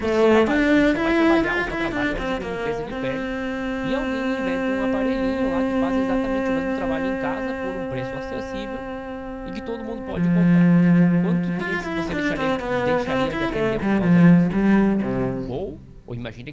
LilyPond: \new Staff \with { instrumentName = "cello" } { \time 4/4 \tempo 4 = 124 a4 d'4 e'4 f'8 e'8 | d'8 c'8 ais4 c'2~ | c'1~ | c'1~ |
c'1~ | c'4 f2. | f'8 e'8 d'8 c'8 b4 c'8 e'8 | a8 g8 f4 g4 c4 | }